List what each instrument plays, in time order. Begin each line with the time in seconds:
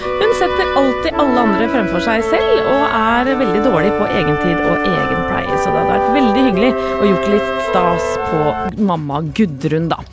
0.00 bassoon B3, clarinet F#4, oboe B4, flute D5
1.09 bassoon C#4, clarinet E4, oboe A4, flute E5
1.64 oboe B4
2.16 bassoon A3, clarinet A4, oboe C#5
3.26 bassoon D3, oboe D5, flute F#5
4.37 bassoon D4
4.91 bassoon C4
5.44 bassoon B3, clarinet G4, flute G5
6.53 bassoon C4, oboe C5, flute E5
7.63 bassoon B3, clarinet A4
8.16 bassoon A3, flute F#5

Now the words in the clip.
Hun setter alltid alle andre fremfor seg selv, og er veldig dårlig på egentid og egen pleie. Så det hadde vært veldig hyggelig å gjort litt stas på mamma Gudrun, da.